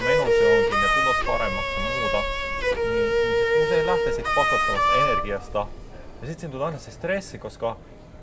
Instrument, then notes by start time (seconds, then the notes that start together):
viola
0.00 B4
0.25 A#4
0.72 D#5
1.25 C#5
2.61 B4
2.75 A#4
4.25 D#5
4.75 D5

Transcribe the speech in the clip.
menossa johonkin ja tulos paremmaksi ja muuta, niin, niin se usein lähtee siitä pakottavasta energiasta. Ja sitten siinä tulee aina se stressi, koska